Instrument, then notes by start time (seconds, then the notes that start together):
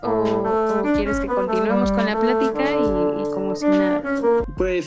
bassoon
0.02 A2
0.43 A3
0.83 D4
1.04 C#4
1.27 B3
1.47 A3
1.68 G3
2.11 A3
2.52 D3
3.60 D4
4.03 C#4
4.21 A#3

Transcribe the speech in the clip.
o, quieres que continuemos con la plática y, como si nada? Pues